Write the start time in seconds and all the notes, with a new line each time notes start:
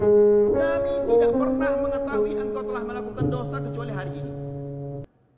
0.00 G#3
0.53 C#4
1.07 A#3
1.33 C4
1.59 C#4
2.11 G#3
3.20 C#3